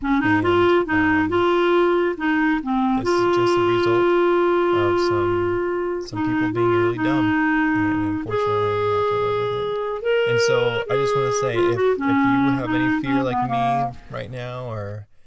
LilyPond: \new Staff \with { instrumentName = "clarinet" } { \time 4/4 \tempo 4 = 138 cis'8 dis'8 f'4 dis'4 f'4~ | f'4 dis'4 c'4 f'4~ | f'1~ | f'2 dis'4 f'4 |
dis'2. gis'4~ | gis'2. ais'4~ | ais'4 gis'4. f'8 fis'8 cis'8~ | cis'4 dis'4 cis'8 b8 ais4 | }